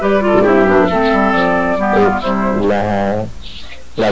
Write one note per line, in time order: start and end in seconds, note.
0.00 0.44 G3
0.00 0.21 G4
0.00 0.22 B4
0.00 0.47 D5
0.21 0.43 F4
0.21 0.42 A4
0.42 0.66 C4
0.42 0.66 E4
0.42 0.87 G4
0.42 1.31 E5
0.66 0.88 B3
0.66 0.90 D4
0.89 1.12 A3
0.89 1.78 C4
0.89 1.78 A4
1.12 1.33 G3
1.31 1.76 F3
1.31 2.20 D5
1.76 2.21 G3
1.76 2.23 B3
1.76 2.02 G4
2.02 2.20 F4
2.20 2.67 C3
2.20 2.67 G3
2.20 2.64 E4
2.20 2.66 C5